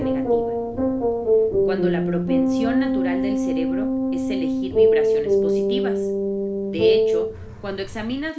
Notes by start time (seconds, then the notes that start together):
0.00 C4
0.24 A#3
0.76 C4
1.00 A#3
1.25 A3
1.52 G3
1.77 F3
2.27 C4
4.73 A3
5.24 G3
6.78 A3